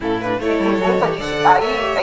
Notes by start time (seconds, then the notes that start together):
0.00 A2 C#4 E4 A4
0.21 D4 B4
0.39 A3 E4 A4 C#5
0.59 G3
0.78 F#3 F#4
0.99 E3 G4
1.17 D3 A4 D5 F#5
1.59 A3 C#5 E5
1.78 G4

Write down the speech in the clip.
E por conta disso, aí é